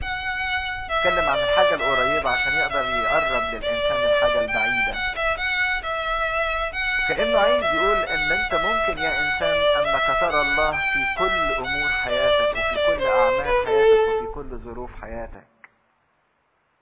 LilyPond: \new Staff \with { instrumentName = "violin" } { \time 4/4 \tempo 4 = 134 fis''2 e''4 d''4 | e''4 fis''4 e''2 | d''2 g''4 fis''8 e''8 | fis''4 e''2 fis''4 |
d''4 e''4 fis''4 e''4 | fis''4 d''4 e''4 fis''4 | g''4 e''4 fis''4 d''4 | e''8 d''8 c''4 b'8 a'4. | }